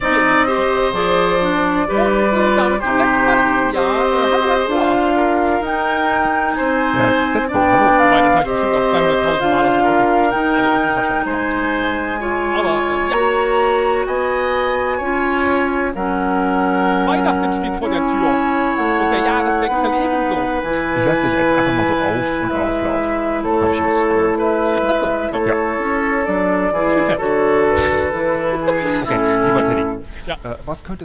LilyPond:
<<
  \new Staff \with { instrumentName = "flute" } { \time 4/4 \tempo 4 = 64 dis''4 d''2 c''4 | dis''4 f''4 g''4 gis''4 | g''8 f''8 dis''4 f''4 g''4 | gis''2 ais''4 gis''4~ |
gis''4 fis''2 gis''4 | fis''2 gis''2 | e''4 cis''4 e''4 cis''4 | d''4 cis''8 b'4. a'4 | }
  \new Staff \with { instrumentName = "oboe" } { \time 4/4 d''8 c''4. b'4 g'4 | c''4. ais'4. c''4 | d''4 c''4. ais'4. | c''4 cis''2 dis''4 |
cis''4 ais'2 cis''4~ | cis''4 b'2.~ | b'4 a'4 b'4 a'4~ | a'8 gis'8 a'4. gis'8 e'4 | }
  \new Staff \with { instrumentName = "clarinet" } { \time 4/4 dis'8 g'8 gis'8 d'8 g'8 f'8 dis'4 | g'4 f'4 dis'2 | d'4 g'4 f'4 dis'4~ | dis'4 f'4 fis'2 |
f'4 cis'2 e'4~ | e'4 dis'4 e'2~ | e'1 | d'8 e'8 fis'4 e'8. d'16 cis'4 | }
  \new Staff \with { instrumentName = "bassoon" } { \time 4/4 c'4 f4 g4 c4 | c'4 d'4 dis'4 c'4 | b4 c'4 d'4 dis'4 | gis2 ais4 b4 |
cis'4 fis2 cis'4 | a4 b4 e2 | gis4 a4. gis8 a8 cis'8 | fis8 e8 d4 e4 a,4 | }
>>